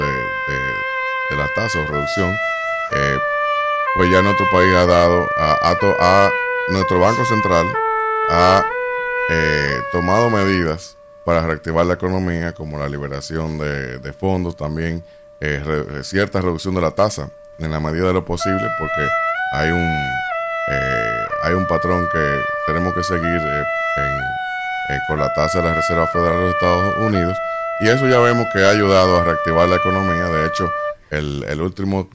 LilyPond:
\new Staff \with { instrumentName = "trumpet" } { \time 4/4 \tempo 4 = 62 c''2 e''4 d''4 | c''4 d''4 b'4 c''4 | a'4 b'4 cis''4 d''4~ | d''1~ |
d''2. e''4 | fis''4 e''4 d''2 | e''4 fis''4 e''4 d''4 | e''2 d''2 | }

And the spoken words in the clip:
de, de, de las tasas o reducción, eh, pues ya nuestro país ha dado, a, a, nuestro Banco Central ha eh, tomado medidas para reactivar la economía, como la liberación de, fondos, también eh, re- cierta reducción de la tasa en la medida de lo posible, porque hay un eh, hay un patrón que tenemos que seguir eh, en, eh, con la tasa de la Reserva Federal de los Estados Unidos, y eso ya vemos que ha ayudado a reactivar la economía. De hecho, el, el último